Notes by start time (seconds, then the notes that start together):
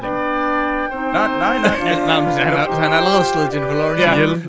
0.00 B3 D4 D5 G5
0.89 C4 D#4 C5
1.77 D4 F4 F5
2.22 B4
2.63 D#4 G4 C5 G5
3.09 F4
3.50 G4 B4 D5
3.96 G3 F4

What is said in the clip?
længe. Nej, nej, nej. Nej, men han har, så han har allerede slået Jennifer Lawrence Ja, ihjel.